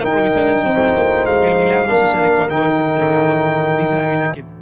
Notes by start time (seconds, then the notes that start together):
0.00 D#4 A#4 G5
0.34 D4
0.64 C4 C5
0.96 A#3
1.25 G#3 F5
1.87 A#3 D4 A#4
2.49 D#3 D#4 G5